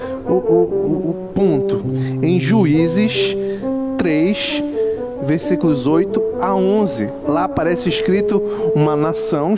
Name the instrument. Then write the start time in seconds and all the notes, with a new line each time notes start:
tuba
0.00 C4
0.25 B3
0.44 A3
0.70 G3
0.89 F#3
1.37 G3
1.83 C3
2.73 B3
3.13 G3
3.61 C4
4.06 C#4
4.49 D4
4.72 A3
4.96 B3
5.16 C#4
5.42 D4
5.61 B3
5.89 G3
6.09 A3
6.32 B3
6.77 C#4
7.24 D4
7.45 C#4
7.64 B3
7.88 A3
8.13 G#3
8.57 A3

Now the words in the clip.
o, o, o ponto. Em Juízes 3, versículos 8 a 11. Lá aparece escrito uma nação